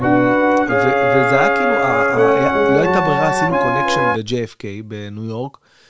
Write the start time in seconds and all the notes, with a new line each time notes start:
0.00 D4 F#4 B4 F#5
0.67 C#4 G#4 C#5 F5
2.14 A3 C#4 F#5
2.54 G#3
2.83 F#3 F#4 A5
3.50 C#4 F4 G#5
3.84 B4